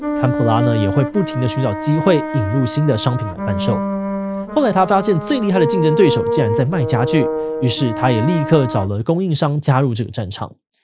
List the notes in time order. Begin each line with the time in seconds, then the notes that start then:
0.00 D4
1.13 D#4
3.36 G3
4.46 G#3
5.52 A#3
6.69 D#3
7.75 D#4